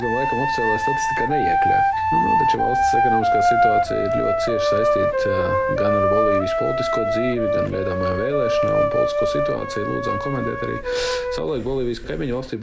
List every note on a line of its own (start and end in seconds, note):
0.00 1.28 A5
1.29 1.91 G5
1.91 2.55 A5
2.57 3.20 G5
3.20 3.84 F5
3.86 4.47 E5
4.47 5.11 D5
5.12 5.75 C5
5.75 6.39 D5
6.39 7.35 E5
7.35 7.67 D5
7.70 8.29 C#5
8.29 9.57 D5
9.57 10.82 C#5
10.82 11.46 B4